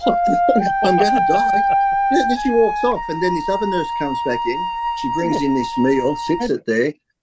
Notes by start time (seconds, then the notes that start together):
0.00 F5
0.59 G5
2.35 G#5
2.94 A#5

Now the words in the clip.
I'm going to die. Then then she walks off, and then this other nurse comes back in. She brings in this meal, sits it there,